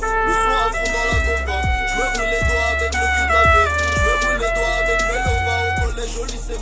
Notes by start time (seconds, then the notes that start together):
0.01 A4
0.73 E5
1.46 F#5
2.18 E5
2.93 F#5
3.29 E5
3.65 D5
4.41 E5
5.12 F#5